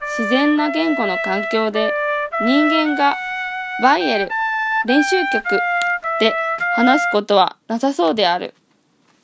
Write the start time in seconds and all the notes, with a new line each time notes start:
0.00 D5
0.58 E5
1.73 D5
2.31 E5
2.84 F#5
3.99 G5
4.29 A5
4.86 G5
5.44 F5
6.02 E5
6.59 F5